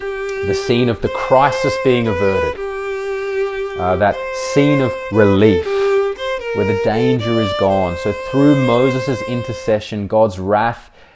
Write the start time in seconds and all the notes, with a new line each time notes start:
0.00 G4
1.04 C5
2.03 B4
2.55 G4
4.11 C5
5.12 B4
5.38 A4
5.64 G4
6.17 C5
6.39 A#4
6.93 A4
7.19 D5
7.68 C5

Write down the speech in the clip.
the scene of the crisis being averted. Uh, that scene of relief where the danger is gone. So, through Moses' intercession, God's wrath